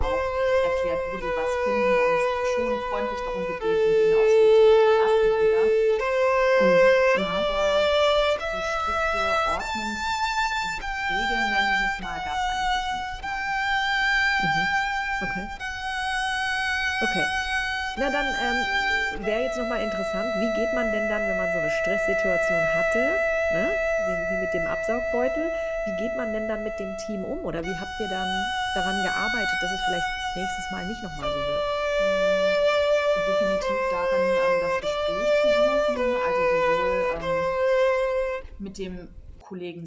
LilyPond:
\new Staff \with { instrumentName = "violin" } { \time 4/4 \tempo 4 = 50 c''4 b'2 a'4~ | a'4 c''4 d''4 e''4 | a''4 g''4 fis''4 g''4~ | g''4 fis''2 g''4 |
e''1~ | e''2. fis''4~ | fis''2 d''2 | c''4 d''4 b'4 c''4 | }